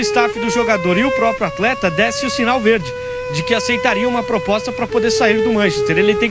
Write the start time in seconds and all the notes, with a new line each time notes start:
0.00 G#4
0.35 A#4
0.69 C5
1.40 C#5
2.79 B4
4.89 A4
5.58 G#4